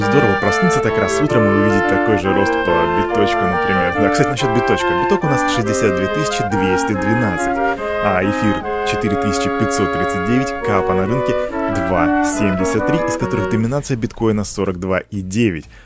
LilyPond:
<<
  \new Staff \with { instrumentName = "flute" } { \time 4/4 \tempo 4 = 141 g''4 f''4 e''4 d''4 | f''4~ f''16 g''4 a''4 f''8.~ | f''16 g''4 f''4 g''4 a''8.~ | a''16 g''8. f''16 dis''4. f''8 g''8.~ |
g''16 gis''4 f''4 dis''4 gis''8.~ | gis''16 fis''4 f''2~ f''8.~ | f''4 fis''4 d''4 e''4 | fis''4 e''4 d''4 cis''4 | }
  \new Staff \with { instrumentName = "oboe" } { \time 4/4 d''2 cis''4 a'4~ | a'4~ a'16 c''2 d''8.~ | d''2~ d''16 c''4.~ c''16~ | c''16 d''4 c''2 ais'8.~ |
ais'16 gis'4. ais'8 c''4 dis''8.~ | dis''16 c''4 cis''2~ cis''8.~ | cis''2 b'4 a'8 g'8 | fis'4 b'8 cis''8 fis'8 gis'8 ais'4 | }
  \new Staff \with { instrumentName = "clarinet" } { \time 4/4 ais'4 a'4. g'8 f'4~ | f'4~ f'16 e'4 f'4.~ f'16~ | f'16 ais'4 a'4 g'4 f'8.~ | f'16 d'4 g'4 gis'4 cis'8.~ |
cis'16 dis'4 f'8 g'8 gis'4 dis'8.~ | dis'16 gis'2.~ gis'8.~ | gis'4 fis'2 e'4 | d'4. cis'8 d'8 e'8 fis'4 | }
  \new Staff \with { instrumentName = "bassoon" } { \time 4/4 g4 a4 a,4 d4~ | d16 d'4 c'8 ais8 a4 ais8 a16~ | a16 ais8 c'8 d'4 e'4 f'8.~ | f'16 b4 c'4 gis4 ais8.~ |
ais16 c'4 cis'4 gis4 c'8.~ | c'16 gis4 cis'2~ cis'8.~ | cis'4 ais4 b4 cis'4 | d'4 gis8 ais8 b4 fis4 | }
>>